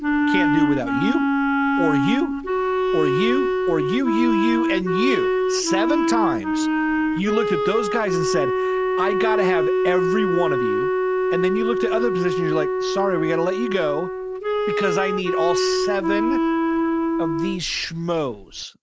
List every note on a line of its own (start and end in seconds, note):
0.00 0.80 D4
0.82 2.42 C#4
2.43 4.01 F#4
4.01 4.81 E4
4.82 5.62 F#4
5.62 6.40 E4
6.40 7.20 D#4
7.23 8.03 G#4
8.04 14.41 F#4
14.41 15.21 G#4
15.22 15.99 F#4
15.99 17.59 E4